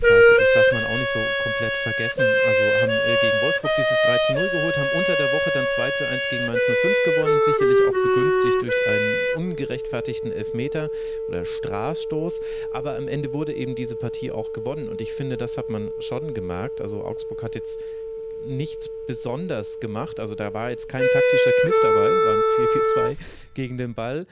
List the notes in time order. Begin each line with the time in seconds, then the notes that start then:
0.02 A#4
0.38 C5
0.71 C#5
2.17 C5
2.88 C#5
3.63 D#5
4.35 C#5
6.53 B4
7.24 A4
7.58 G4
7.91 F#4
8.67 B4
9.38 A4
20.98 B4
21.68 A4